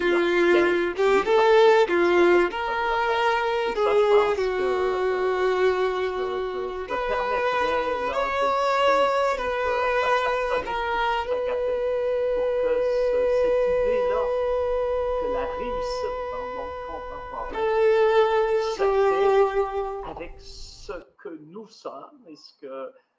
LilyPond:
\new Staff \with { instrumentName = "violin" } { \time 4/4 \tempo 4 = 96 f'4. g'8 a'4 f'4 | ais'2 gis'4 fis'4~ | fis'2. b'4~ | b'4 cis''2 b'4~ |
b'4 ais'4 b'2~ | b'1~ | b'1 | a'2 g'2 | }